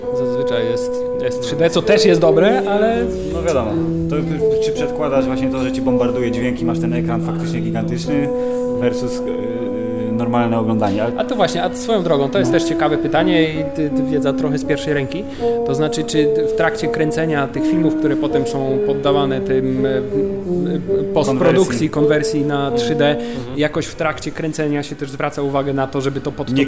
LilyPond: \new Staff \with { instrumentName = "tuba" } { \time 4/4 \tempo 4 = 82 b2~ b8 a8 g4 | fis4 e4 a8 b8 c'4 | b4 e2 b4~ | b1~ |
b4 e'4 dis'8 cis'8 c'4 | cis'4 ais4 a4 ais4 | dis'4 ais8 gis8 g4 gis8 g8 | f8 g8 gis4 a4 ais4 | }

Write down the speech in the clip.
Zazwyczaj jest, jest 3D, co też jest dobre, ale No wiadomo. To czy przedkładasz właśnie to, że ci bombarduje dźwięk i masz ten ekran faktycznie gigantyczny versus yy, normalne oglądanie. Ale A to właśnie, a swoją drogą, to jest też ciekawe pytanie i wiedza trochę z pierwszej ręki. To znaczy, czy w trakcie kręcenia tych filmów, które potem są poddawane tym e, e, postprodukcji, konwersji na 3D, jakoś w trakcie kręcenia się też zwraca uwagę na to, żeby to pod to nie